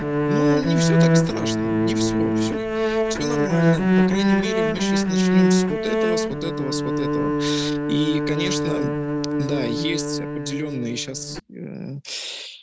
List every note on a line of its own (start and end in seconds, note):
0.00 0.63 D3
0.64 1.27 E3
1.28 2.52 A2
2.52 3.15 A3
3.18 3.49 D3
3.49 3.78 E3
3.78 4.09 F#3
4.13 4.43 G3
4.43 4.75 A3
4.78 5.06 G3
5.06 5.68 F#3
5.68 6.30 A3
6.30 11.35 D3